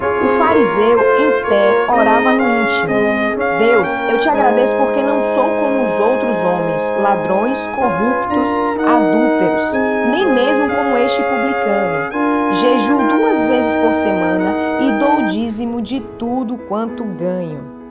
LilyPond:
<<
  \new Staff \with { instrumentName = "trumpet" } { \time 4/4 \tempo 4 = 125 cis''2 c''4 cis''4 | dis''4 f''4 dis''4 f''4 | g''4 gis''2.~ | gis''1~ |
gis''4~ gis''16 ais''4 fis''4.~ fis''16~ | fis''16 gis''2 f''4.~ f''16~ | f''4~ f''16 gis''4.~ gis''16 g''4~ | g''2 fis''4 g''4 | }
  \new Staff \with { instrumentName = "horn" } { \time 4/4 gis'4 ais'4 c''4 ais'4 | gis'1 | ais'4 c''2.~ | c''1~ |
c''16 cis''8 b'8 ais'2~ ais'8.~ | ais'16 gis'4 c''4 cis''4.~ cis''16~ | cis''4~ cis''16 ais'2~ ais'8.~ | ais'1 | }
  \new Staff \with { instrumentName = "trombone" } { \time 4/4 f'1 | dis'4 cis'4 gis4 cis'4~ | cis'4 dis'2.~ | dis'1~ |
dis'16 f'2 dis'4.~ dis'16~ | dis'4~ dis'16 gis'2~ gis'8.~ | gis'4~ gis'16 f'2~ f'16 dis'8~ | dis'1 | }
  \new Staff \with { instrumentName = "tuba" } { \time 4/4 cis'8 c'8 ais4 a4 ais4 | c'4 cis'4 c'4 cis'4 | ais4 gis2.~ | gis1~ |
gis16 cis'4 d'4 dis'4.~ dis'16~ | dis'16 c'4 gis4 cis'4.~ cis'16~ | cis'4~ cis'16 d'4.~ d'16 dis'4~ | dis'1 | }
>>